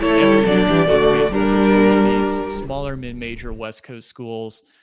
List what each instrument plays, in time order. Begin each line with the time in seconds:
0.00 cello A3, viola E4, violin A4 C#5
0.21 cello G3
0.45 cello F#3, viola D4, violin D5
0.67 cello E3, violin G4
0.86 cello D3, viola A3, violin F#4
1.30 cello G3, viola G3, violin D4 A#4